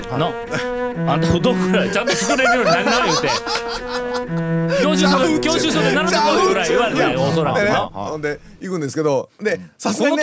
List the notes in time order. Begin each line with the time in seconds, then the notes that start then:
0.00 A#3
0.47 B3
0.95 E3
1.39 F#3
1.91 A#3
2.35 B3
3.30 A#3
3.79 B3
4.27 E3
4.77 F#3
5.19 B2
5.72 E3
5.93 F#3
6.14 G#3
6.41 A3
6.66 B3
6.89 D3
7.12 E3